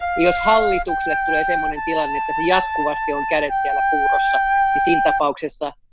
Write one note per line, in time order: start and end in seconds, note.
0.00 0.85 F5
0.87 1.74 G5
1.75 3.48 A5
3.48 5.20 G5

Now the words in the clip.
Ja jos hallitukselle tulee sellainen tilanne, että se jatkuvasti on kädet siellä puurossa, niin siinä tapauksessa